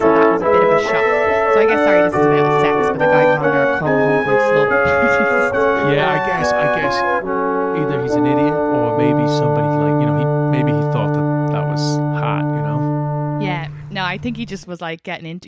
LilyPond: <<
  \new Staff \with { instrumentName = "trumpet" } { \time 4/4 \tempo 4 = 141 a'4 e''2. | fis''4 d''2 g''4 | fis''4 gis''2 f''4~ | f''4 fis''4 a''4 gis''4~ |
gis''4 fis''2.~ | fis''1~ | fis''1~ | fis''1 | }
  \new Staff \with { instrumentName = "horn" } { \time 4/4 e'4 b'4 cis''8 d''8 e''8 cis''8 | d''4 a'2 b'4 | cis''4 gis'4 c''4 cis''4~ | cis''2. d''4 |
cis''8 b'8 a'2.~ | a'1~ | a'1~ | a'1 | }
  \new Staff \with { instrumentName = "trombone" } { \time 4/4 cis'4 e'4 a'2~ | a'4 fis'2 d'4 | cis'4 dis'4 gis'2~ | gis'4 cis'4 fis'2 |
f'4 cis'2 d'4~ | d'1~ | d'1~ | d'1 | }
  \new Staff \with { instrumentName = "tuba" } { \time 4/4 a4 gis4 a8 b8 cis'8 a8 | d'4 d4 d'8 c'8 b4 | ais4 c'4 gis4 cis'4~ | cis'8 b8 a8 gis8 fis4 b4 |
cis'4 fis2 d'4~ | d'4 d2.~ | d1~ | d1 | }
>>